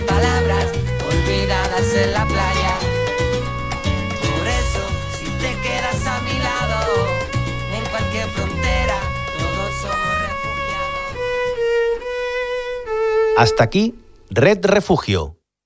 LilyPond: \new Staff \with { instrumentName = "viola" } { \time 4/4 \tempo 4 = 140 ais'2 b'2 | ais'4 cis''4. b'4. | cis''1~ | cis''4 c''4 cis''2 |
ais'8 c''8 cis''2. | c''4 cis''2 dis''4 | cis''2 b'4 ais'4 | b'2 a'2 | }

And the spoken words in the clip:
palabras olvidadas en la playa. Por eso, si te quedas a mi lado, en cualquier frontera, todos somos refugiados. Hasta aquí, Red Refugio,